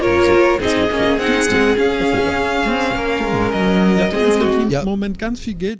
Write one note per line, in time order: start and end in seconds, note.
0.00 0.59 A#3
0.00 0.58 F4
0.00 0.59 A#4
0.00 0.59 C#5
0.59 0.89 C4
0.59 0.89 D#4
0.59 2.92 G#4
0.59 1.18 D#5
0.90 1.18 A#3
0.90 1.19 C#4
1.18 1.47 C4
1.18 1.47 D#4
1.18 1.76 F#5
1.47 1.77 G#3
1.47 1.76 C4
1.76 4.09 C#4
1.76 2.65 C#4
1.76 3.51 F5
2.66 2.95 C4
2.95 3.24 A#3
2.95 4.12 A#4
3.24 3.53 G#3
3.51 4.10 F#3
3.51 4.67 D#5
4.10 4.69 G#3
4.10 4.70 C4
4.10 4.40 G#4
4.40 4.69 F#4